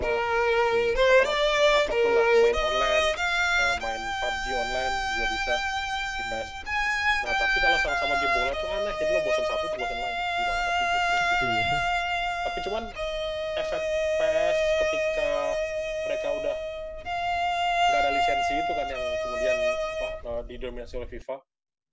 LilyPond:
\new Staff \with { instrumentName = "violin" } { \time 4/4 \tempo 4 = 95 ais'4. c''8 d''4 ais'4 | dis''4 f''4 g''2~ | g''2~ g''8 gis''4 g''8~ | g''8 f''4 dis''2 f''8~ |
f''1~ | f''8 dis''2.~ dis''8~ | dis''2. f''4~ | f''2 dis''2 | }